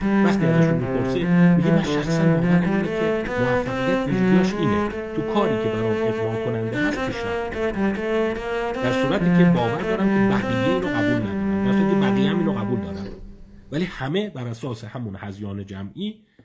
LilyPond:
\new Staff \with { instrumentName = "cello" } { \time 4/4 \tempo 4 = 147 g4 e4 c4 f4 | e8 d8 e4 f8 g8 a4 | b4 c'4 fis4 gis4 | a1~ |
a8 d'8 c'8 ais4 a8 g8 a8~ | a8 ais4 c'4 f4 ais8 | a8 g4 c'4 d'4 g8~ | g1 | }